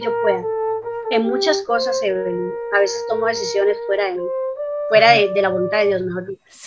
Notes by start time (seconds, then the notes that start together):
0.00 A#4
0.40 A4
0.83 A#4
1.03 A4
1.22 G4
1.67 C5
2.07 A#4
4.15 C5
4.56 D5